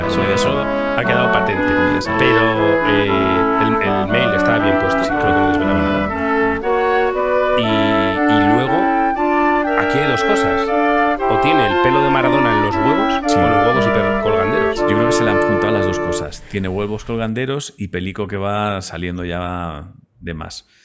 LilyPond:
<<
  \new Staff \with { instrumentName = "flute" } { \time 4/4 \tempo 4 = 118 e'2 a'4 b'4 | cis''4 b'4 a'2 | d''4 e''4 fis''4 e''4~ | e''4 fis''4 d''4 e''4 |
fis''4 g''4 a''4 g''4~ | g''4 f''4 g''4 a''4 | ais''4 a''8 g''8 f''4 e''4~ | e''4 d''2. | }
  \new Staff \with { instrumentName = "oboe" } { \time 4/4 b4 cis'4 fis'4 gis'4 | a'4 gis'4 e'2 | fis'4 g'4 fis'4 b'4 | a'4 cis''4 b'4 a'4~ |
a'2 d''4 e''4~ | e''4 d''4 c''2 | d''4 e''4 d''2 | cis''4 a'2. | }
  \new Staff \with { instrumentName = "clarinet" } { \time 4/4 gis2 a4 d'4 | e'4. d'8 cis'4. b8 | a8 d'4 cis'8 d'2 | cis'4 fis'2 e'4 |
d'4 e'4 f'4 ais'4 | a'2 g'4 f'4~ | f'4 e'4 a'4 ais'4 | a'8 g'8 f'2. | }
  \new Staff \with { instrumentName = "bassoon" } { \time 4/4 e4 cis4 fis4 b,4 | a,4 e4 a,4 a8 g8 | fis4 e4 d4 g4 | a4 ais4 b4 cis'4 |
d'4 cis'4 d'2 | cis'4 d'4 e'4 f'4 | d'4 cis'4 d'4 g4 | a4 d2. | }
>>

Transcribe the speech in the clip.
la Eso- comedia eso, salva. ha quedado patente. La. Pero eh, el, el mail estaba bien puesto. Sí. Creo que no desvelaba nada. No, no, nada. Y, y luego, aquí hay dos cosas. O tiene el pelo de Maradona en los huevos, Sí. o los huevos hipercolganderos. Yo creo que se le han juntado las dos cosas. Tiene huevos colganderos y pelico que va saliendo ya de más.